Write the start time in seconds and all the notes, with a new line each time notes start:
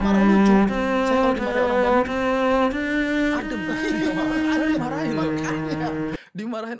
0.00 G3
0.68 C4
1.38 B3
2.06 C4
2.71 D4
3.41 D#4
4.77 D#3